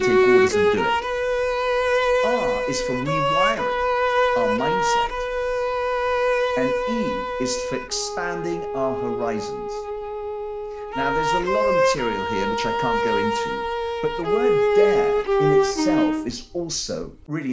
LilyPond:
\new Staff \with { instrumentName = "violin" } { \time 4/4 \tempo 4 = 118 fis'4 gis'8 ais'8 b'2~ | b'2 cis''4 b'4~ | b'4 ais'4 b'2~ | b'2.~ b'8 gis'8~ |
gis'1~ | gis'4. ais'4 c''4 ais'8~ | ais'1 | gis'2 g'4 dis'4 | }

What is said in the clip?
take orders and do it. R is for rewiring our mindset. And E is for expanding our horizons. Now, there's a lot of material here which I can't go into, but the word dare in itself is also really